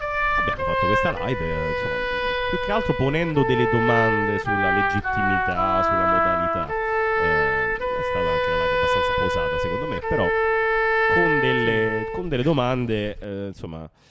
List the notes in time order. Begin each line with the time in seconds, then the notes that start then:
0.00 D5
0.57 C5
1.15 B4
3.34 A4
4.44 G4
5.03 F#4
5.55 E4
6.68 A4
7.79 B4
10.02 A4